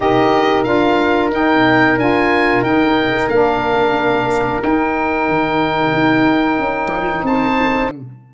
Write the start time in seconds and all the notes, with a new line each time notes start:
0.00 D#4 G4 A#4 D#5
0.63 D4 F4 F5
1.31 D#4 G5
1.97 D4 F4 G#5
2.61 D#4 G5
3.28 A#3 D4 F5
4.62 D#4 G5
5.28 D#3
5.93 D#4
6.58 C#4
7.23 C4 C5 A5